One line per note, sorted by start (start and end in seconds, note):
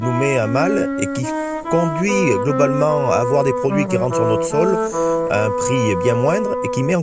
0.01 0.41 E4
0.41 1.22 C#4
1.22 1.63 D#4
1.63 2.04 E4
2.06 2.47 B3
2.47 2.86 C4
2.86 3.68 B3
3.68 3.87 G3
3.87 4.07 F#3
4.08 4.49 E3
4.49 4.90 A3
4.90 5.31 E3
5.31 6.94 B3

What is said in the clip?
nous met à mal et qui conduit globalement à avoir des produits qui rentrent sur notre sol à un prix bien moindre et qui met en